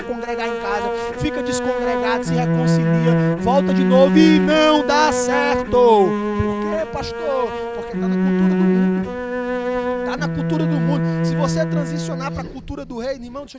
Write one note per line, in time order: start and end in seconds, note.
0.00 1.13 A#3
1.14 2.25 B3
2.25 3.37 E3
3.37 4.50 F#3
4.52 5.66 B3
5.66 6.79 G#3
6.80 7.92 A#3
7.92 9.04 F#3
9.04 10.17 B3
10.17 12.44 E3